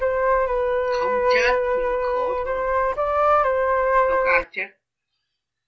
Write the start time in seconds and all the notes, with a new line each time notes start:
0.00 C5
0.46 B4
2.45 C5
2.96 D5
3.43 C5